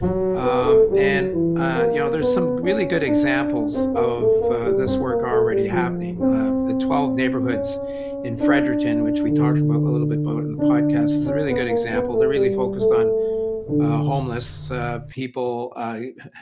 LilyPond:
\new Staff \with { instrumentName = "tuba" } { \time 4/4 \tempo 4 = 136 fis4 b8 a8 g8 fis8 e4 | ais4 b4 cis'4 d'4~ | d'8 c'8 ais8 a8 ais8 g8 c'8 ais8 | a8 g8 f4 c'2~ |
c'4 cis'2 d'4~ | d'4 d2. | d'4. cis'8 b8 ais8 b8 a8 | g4 a2 d4 | }